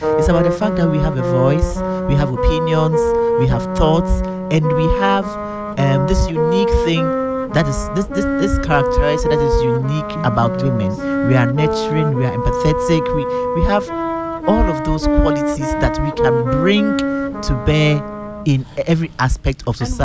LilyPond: \new Staff \with { instrumentName = "bassoon" } { \time 4/4 \tempo 4 = 104 dis8 f8 fis4 f4 fis4 | b4 ais4 fis2 | b4 gis4 fis4 ais4 | c'4 gis4 cis'4 b4 |
ais4 gis4 fis4 cis'4 | a4 b2. | e'4 dis'4 d'4 dis'4 | ais8 c'8 cis'4 gis2 | }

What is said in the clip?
It's about the fact that we have a voice, we have opinions, we have thoughts, and we have um, this unique thing that is this this this characteristic that is unique about women. We are nurturing, we are empathetic, we we have all of those qualities that we can bring to bear in every aspect of society.